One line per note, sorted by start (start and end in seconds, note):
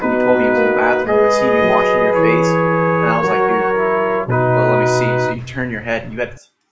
0.00 0.54 B3
0.00 1.06 D#4
0.00 1.08 F#4
0.00 1.06 B4
0.54 1.05 A#3
1.05 1.59 G#3
1.05 3.20 G#4
1.05 3.20 B4
1.05 2.13 D#5
1.61 2.14 F#3
2.14 3.21 E3
2.14 4.28 C#5
3.20 4.27 F#3
3.20 3.74 F#4
3.20 4.27 A#4
3.75 4.28 E4
4.27 5.34 B2
4.27 5.37 D#4
4.27 5.35 F#4
4.27 5.37 B4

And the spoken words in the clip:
And you told me he was in the bathroom, and I seen you washing your face. yeah. And I was like, "Dude, well, let me see." So you turn your head, and you had this